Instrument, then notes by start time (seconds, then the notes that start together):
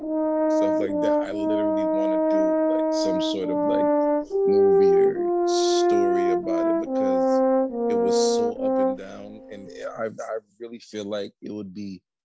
horn
0.00 D#4
0.87 D4
1.27 D#4
3.41 D4
4.30 G4
5.14 F4
6.42 E4
6.84 C4
7.69 A#3
8.55 C4